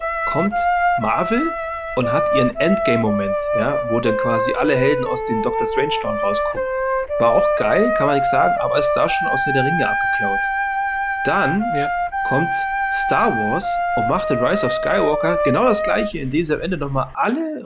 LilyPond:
\new Staff \with { instrumentName = "flute" } { \time 4/4 \tempo 4 = 119 e''4 f''4 e''2 | d''4 e''4 d''2 | c''4 b'4 a'2 | d''4 c''4 d''4 dis''4 |
f''4 d''4 g''2~ | g''2. f''4 | g''2. f''4 | dis''2 d''4 dis''4 | }